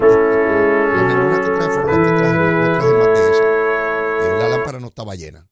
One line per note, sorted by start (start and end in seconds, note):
0.00 0.47 A3
0.00 1.87 C#4
0.00 0.93 E4
0.00 1.87 A4
0.47 0.92 G#3
0.92 1.86 F#3
0.92 1.43 F#4
1.43 2.37 A4
1.87 2.79 E3
1.87 4.68 E4
1.87 2.80 B4
2.37 2.81 G#4
2.79 4.67 A3
2.79 4.68 A4
2.79 4.68 C#5